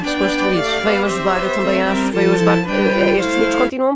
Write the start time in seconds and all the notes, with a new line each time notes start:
0.00 B3 D4 D5 G5
0.52 A3 G4 F5
0.82 B3
1.04 C4 C5 E5
1.37 B3
1.60 A3 C4
1.88 G3 A#4
2.11 F3 F4 A4 A5
2.39 E4
2.62 G3 D4 B4 G5
2.94 F4
3.15 A3 E4 C5 F5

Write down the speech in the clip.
desconstruir. Veio ajudar, eu também acho, veio ajudar. Eh, estes mitos continuam